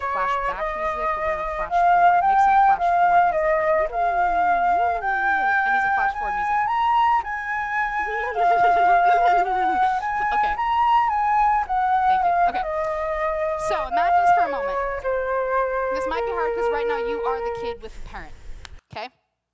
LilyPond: \new Staff \with { instrumentName = "flute" } { \time 4/4 \tempo 4 = 108 cis''4 dis''2 f''4 | g''4 f''4 dis''4 f''4~ | f''4 g''2 gis''4 | ais''4 gis''2 f''4~ |
f''4 fis''4 gis''4 ais''4 | gis''4 fis''4 f''8 fis''16 dis''4~ dis''16~ | dis''4 f''4 cis''4 c''4~ | c''4 ais'2. | }